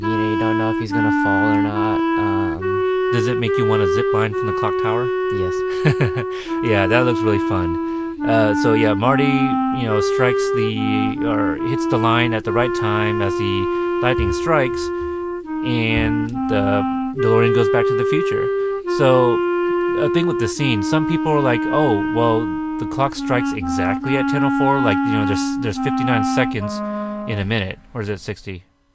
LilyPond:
\new Staff \with { instrumentName = "clarinet" } { \time 4/4 \tempo 4 = 70 e'4 d'4 e'4 fis'4 | g'4 fis'2~ fis'8 e'8~ | e'4. d'4 c'4 g'8~ | g'8 c'8 d'8 e'4 f'4.~ |
f'2 dis'8 d'8 c'4 | g'2 f'2 | dis'2. cis'8 c'8 | cis'2 c'4 gis4 | }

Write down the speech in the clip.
You know, you don't know if he's gonna fall or not. Um, does it make you want to zip line from the clock tower? Yes. yeah, that looks really fun. Uh, so yeah, Marty, you know, strikes the or hits the line at the right time as the lightning strikes, and the DeLorean goes back to the future. So, a thing with the scene, some people are like, "Oh, well, the clock strikes exactly at 10:04. Like, you know, there's there's 59 seconds in a minute, or is it 60